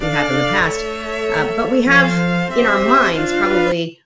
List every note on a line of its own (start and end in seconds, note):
0.00 0.62 D4
0.00 2.51 A4
0.00 0.61 D5
0.00 0.61 F5
0.61 1.85 A3
0.61 1.86 C#5
0.61 1.86 E5
1.85 2.48 F3
1.85 3.43 C5
1.85 2.50 F5
2.48 3.10 C4
2.48 3.14 G4
2.48 3.12 E5
3.14 3.72 D4
3.14 3.72 F4
3.14 3.72 F5
3.43 3.72 B4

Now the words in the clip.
we have in the past. Uh, but we have in our minds probably